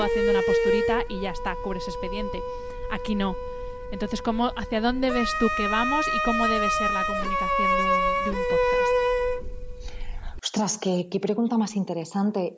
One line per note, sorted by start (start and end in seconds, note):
0.00 1.07 A#4
1.07 5.08 B4
5.08 7.23 D#5
7.24 8.31 C#5
8.32 9.39 B4